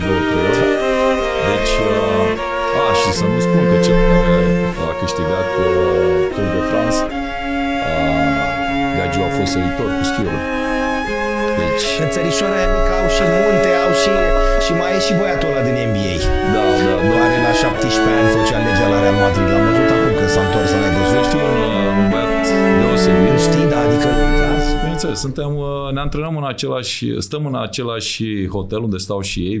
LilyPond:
<<
  \new Staff \with { instrumentName = "violin" } { \time 4/4 \tempo 4 = 76 dis''2. cis''4 | c''2 cis''2 | dis''4 f''2.~ | f''8 fis''8 gis''2 e''4~ |
e''1~ | e''8 fis''4 gis''4 fis''8 gis''16 a''16 gis''8 | fis''8 e''4 fis''2 e''8~ | e''2 fis''2 | }
  \new Staff \with { instrumentName = "violin" } { \time 4/4 ais'4 c''2 ais'4 | a'2 ais'2 | gis'1~ | gis'2 c''4 cis''4~ |
cis''1~ | cis''4 b'4. cis''4 b'8~ | b'4 a'4. b'4. | a'1 | }
  \new Staff \with { instrumentName = "viola" } { \time 4/4 g'2 f'2~ | f'2. fis'4 | dis'4 cis'2.~ | cis'4 dis'4 gis'2~ |
gis'1~ | gis'8 fis'4 e'8 dis'8 e'4 d'8~ | d'8 e'4 d'2~ d'8 | cis'4 d'2. | }
  \new Staff \with { instrumentName = "cello" } { \time 4/4 dis'8 d'8 c'8 ais8 a4 ais4 | f2 ais2 | c'4 cis'2 cis4 | cis'4 c'4 gis4 cis'4~ |
cis'1~ | cis'8 dis'4 e'4 a4 b8~ | b8 cis'4 d'8 cis'8 b8 a8 g8 | a8 g8 fis8 e8 d2 | }
>>